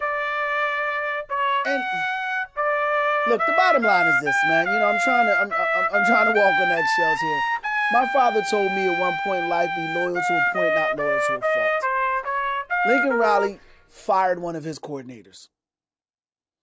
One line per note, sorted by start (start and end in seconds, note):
0.00 1.27 D5
1.29 1.64 C#5
1.64 2.49 F#5
2.55 3.38 D5
3.38 3.80 E5
3.81 4.23 F5
4.25 4.64 G5
4.64 5.49 F5
5.50 5.92 E5
5.92 6.34 F5
6.34 6.76 G5
6.76 7.16 A5
7.16 7.58 A#5
7.62 8.01 G#5
8.01 10.12 G5
10.14 10.54 F5
10.54 10.96 D#5
10.98 11.40 D5
11.41 11.82 D#5
11.82 12.24 C5
12.24 12.66 C#5
12.69 13.10 F5
13.10 13.52 A#4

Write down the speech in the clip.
And look, the bottom line is this, man. You know, I'm trying to I'm I'm, I'm trying to walk on eggshells here. My father told me at one point in life, be loyal to a point, not loyal to a fault. Lincoln Riley fired one of his coordinators.